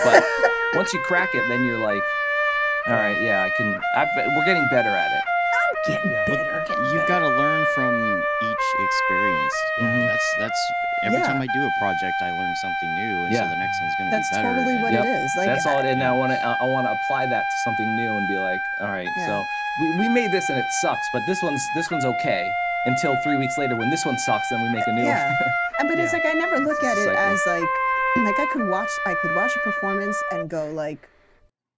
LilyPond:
\new Staff \with { instrumentName = "trumpet" } { \time 4/4 \tempo 4 = 63 ais'4 c''4 d''4 dis''4 | f''4 g''8 f''8 dis''4 d''4~ | d''4 c''4 dis''4 f''4 | g''1~ |
g''1 | gis''4 g''4 gis''4 f''4~ | f''4 g''4 f''4 e''4 | d''4 c''4 d''2 | }